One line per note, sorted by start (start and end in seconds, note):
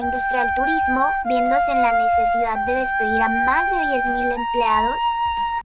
0.00 1.24 G5
1.24 2.49 F5
2.53 4.35 G5
4.35 5.60 A#5